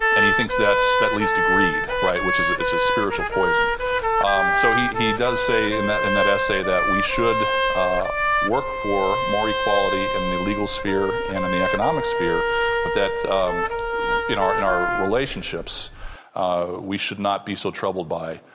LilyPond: \new Staff \with { instrumentName = "oboe" } { \time 4/4 \tempo 4 = 127 a'4 b'4. a'4. | b'8 cis''4 b'4 ais'16 gis'16 ais'4 | b'8 a'8 g'4. a'8 b'4 | c''2 d''4 c''4~ |
c''4 d''4 c''2~ | c''2. ais'4 | c''4 ais'2.~ | ais'8 a'8 ais'4. a'8 f'4 | }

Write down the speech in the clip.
And he thinks that's, that leads to greed, right, which is it's a spiritual poison. Um, so he, he does say in that, in that essay that we should uh, work for more equality in the legal sphere and in the economic sphere, but that um, in, our, in our relationships, uh, we should not be so troubled by,